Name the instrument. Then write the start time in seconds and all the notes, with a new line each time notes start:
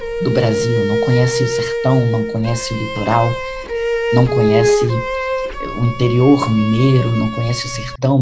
viola
0.00 A#4
2.44 C5
3.68 A#4
4.26 G#4
4.88 C5
5.53 C#5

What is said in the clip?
do Brasil, não conhece o sertão, não conhece o litoral, não conhece o interior mineiro, não conhece o sertão